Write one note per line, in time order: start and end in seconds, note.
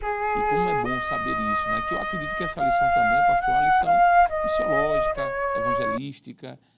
0.02 0.84 G#4
0.84 2.55 D#5
2.58 3.41 F5
3.41 3.83 F#5
3.85 4.28 F5
4.28 5.14 D#5
5.15 5.98 C#5